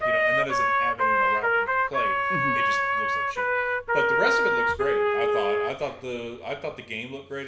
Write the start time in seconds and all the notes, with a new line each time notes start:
0.00 D#5
0.49 C#5
0.99 C5
1.42 A#4
1.66 C5
1.93 C#5
3.35 B4
3.88 A#4
4.78 G#4